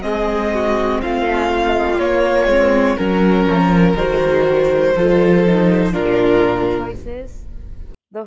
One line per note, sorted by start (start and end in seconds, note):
0.00 1.02 G#3
0.00 1.97 C4
0.00 0.52 G#4
0.00 1.00 D#5
0.53 1.02 F#4
1.02 1.98 A3
1.02 2.97 F4
1.02 1.99 F5
1.98 2.47 A#3
1.98 2.48 A#3
1.98 2.96 C#5
2.47 2.96 G#3
2.47 2.97 C4
2.96 3.45 F#3
2.96 3.96 C#4
2.96 3.95 A#4
2.96 4.93 A#4
3.45 3.95 F3
3.95 4.94 D#3
3.95 4.95 F#4
3.95 5.93 C5
4.95 5.94 F3
4.95 5.46 F4
4.95 5.91 A4
5.46 5.92 D#4
5.91 6.94 A#2
5.91 6.90 D4
5.91 6.90 F4
5.91 6.91 A#4